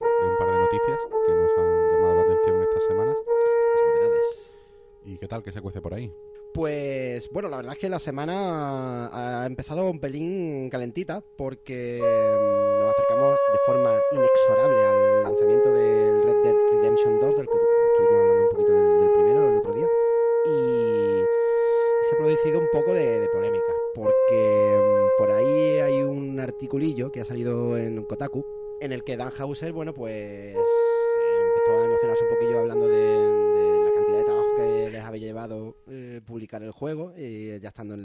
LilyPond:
\new Staff \with { instrumentName = "horn" } { \time 4/4 \tempo 4 = 55 ais'4 a'2 ais'4 | gis'1~ | gis'2. cis''4~ | cis''4 c''4 gis'2 |
ais'4 gis'4 ais'2~ | ais'2 c''2 | gis'1 | ais'2 gis'2 | }